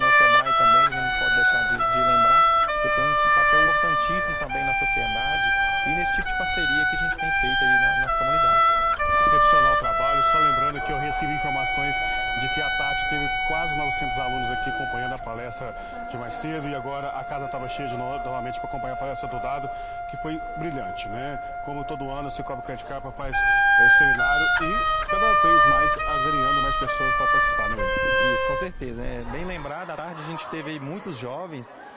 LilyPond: \new Staff \with { instrumentName = "oboe" } { \time 4/4 \tempo 4 = 67 d''8 e''8 fis''4 e''4 d''4~ | d''4 g''2 fis''4 | g''4 e''4 d''4 e''4 | fis''1~ |
fis''4 f''2.~ | f''1~ | f''2 g''4 f''8 dis''8 | d''4 dis''4 d''4 c''4 | }